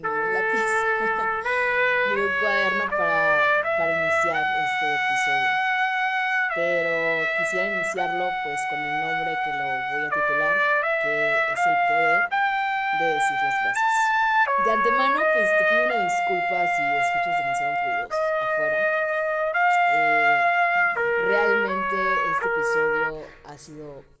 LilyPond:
\new Staff \with { instrumentName = "trumpet" } { \time 4/4 \tempo 4 = 83 a'2 b'4 cis''4 | d''4 e''4 fis''2~ | fis''4 e''2 fis''4~ | fis''2 d''4 e''4 |
f''4 g''2 a''4 | cis''4 dis''4 f''2~ | f''4 dis''2 f''4~ | f''4 ais'4 cis''4 ais'4 | }